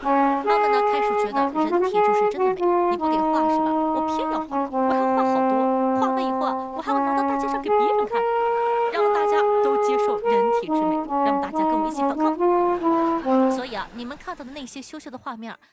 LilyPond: \new Staff \with { instrumentName = "saxophone" } { \time 4/4 \tempo 4 = 141 cis'4 gis'2 cis'8 dis'8 | f'16 fis'16 gis'4 fis'8 f'4 dis'4~ | dis'2~ dis'8 cis'8 c'4~ | c'1 |
cis'2 gis'4 ais'4~ | ais'4 gis'2. | ais'4 dis'4 cis'4 dis'4 | cis'8 dis'8 f'4 e'4 c'4 | }